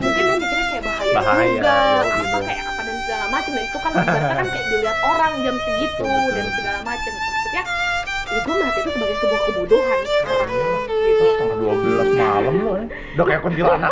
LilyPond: \new Staff \with { instrumentName = "violin" } { \time 4/4 \tempo 4 = 149 e''4 f''4 e''8 d''8 c''4 | d''4 e''8 f''8 g''2~ | g''2. fis''4 | e''4 dis''2 g''4~ |
g''4 a''2 f''4 | g''8 f''8 e''4 d''2 | c''4 d''8 c''8 b'4 a'4~ | a'4 g'2. | }